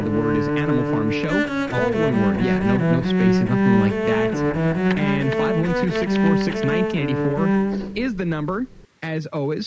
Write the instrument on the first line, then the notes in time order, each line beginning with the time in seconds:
cello
0.00 D3
1.29 D4
1.47 C#4
1.71 B3
1.92 A3
2.12 G3
2.40 F#3
2.62 G3
2.79 E3
3.03 F#3
3.48 G3
3.90 A3
4.33 D3
4.54 E3
4.75 F#3
4.98 G3
5.21 A3
5.66 B3
5.89 A3
6.06 G3
6.53 A3
6.98 D3
7.36 G3